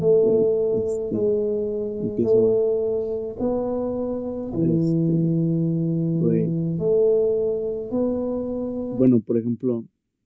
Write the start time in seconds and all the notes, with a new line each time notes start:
0.00 A3
1.13 G#3
2.23 A3
3.39 B3
4.53 E3
6.79 A3
7.91 B3